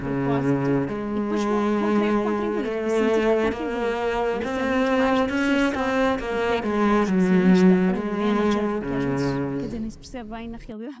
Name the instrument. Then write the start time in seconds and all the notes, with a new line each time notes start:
cello
0.00 C#3
0.87 G#3
2.64 A3
3.52 A#3
4.44 C4
5.29 C#4
5.74 C4
6.18 A#3
6.63 G#3
7.07 F#3
7.94 G#3
8.81 C#3